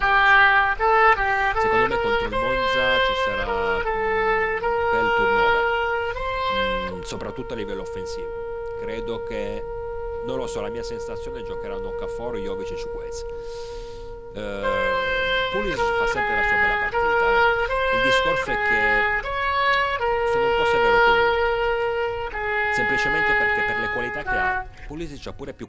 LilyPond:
\new Staff \with { instrumentName = "oboe" } { \time 4/4 \tempo 4 = 78 g'4 a'8 g'8 a'8 ais'8 c''4~ | c''8 ais'8 a'4 ais'2 | c''4 ais'2.~ | ais'1~ |
ais'2. c''4~ | c''8 ais'8 gis'4 ais'4 c''4 | gis'4 cis''4 ais'2~ | ais'4 gis'2~ gis'8 fis'8 | }